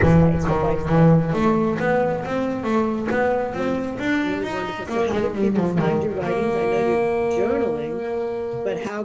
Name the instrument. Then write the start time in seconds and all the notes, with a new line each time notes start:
double bass
0.01 E3
0.47 D#3
0.88 E3
1.33 A3
1.79 B3
2.24 C4
2.63 A3
3.11 B3
3.53 C4
3.99 D4
4.42 D#4
4.88 A#3
5.13 G#3
5.34 G3
5.56 F3
5.78 D#3
6.23 A#3